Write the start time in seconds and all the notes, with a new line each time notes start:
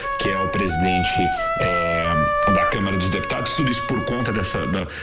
0.01 C#5
0.68 F#5
1.36 E5
2.03 D5
2.71 C#5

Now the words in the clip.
que é o presidente é, da Câmara dos Deputados, tudo isso por conta dessa da,